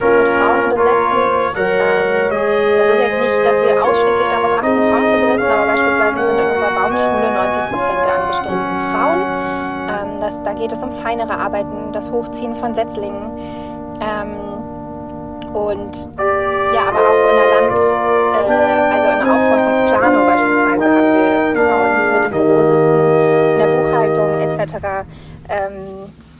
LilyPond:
<<
  \new Staff \with { instrumentName = "trumpet" } { \time 4/4 \tempo 4 = 78 ais'4 cis''4 fis''4 dis''4~ | dis''4 cis''4 dis''4 f''4 | fis''4 gis''4. fis''4.~ | fis''4 f''2.~ |
f''1~ | f''4 d''4 dis''4 d''4 | g''4 gis''8 g''8 f''4 g''4 | f''4 dis''2. | }
  \new Staff \with { instrumentName = "horn" } { \time 4/4 f'4 ais'8 c''8 cis''2 | c''4 ais'4 gis'2 | ais'4 dis''4 cis''4 ais'4~ | ais'1~ |
ais'1~ | ais'2 c''4 ais'4 | d''4 c''4. ais'4.~ | ais'8 gis'8 g'2. | }
  \new Staff \with { instrumentName = "trombone" } { \time 4/4 cis'4 f'4 ais'4 gis'4~ | gis'4 f'4 dis'4 cis'4~ | cis'8 fis'4. f'4 cis'4~ | cis'4 d'2.~ |
d'1~ | d'4 g'4 f'2 | d'4 dis'4 f'4 dis'4 | d'4 ais2. | }
  \new Staff \with { instrumentName = "tuba" } { \time 4/4 ais2 fis4 gis4~ | gis4 ais4 c'4 cis'4 | ais4 b4 cis'4 fis4~ | fis4 ais2.~ |
ais1~ | ais2 a4 ais4 | b4 c'4 d'4 dis'4 | ais4 dis2. | }
>>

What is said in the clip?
mit Frauen besetzen. Ähm, das ist jetzt nicht, dass wir ausschließlich darauf achten, Frauen zu besetzen, aber beispielsweise sind in unserer Baumschule 90 Prozent der Angestellten Frauen. Ähm, das, da geht es um feinere Arbeiten, das Hochziehen von Setzlingen. Ähm, und ja, aber auch in der Land, also in der Aufforstungsplanung beispielsweise haben wir Frauen mit im Büro sitzen, in der Buchhaltung etc. Ähm,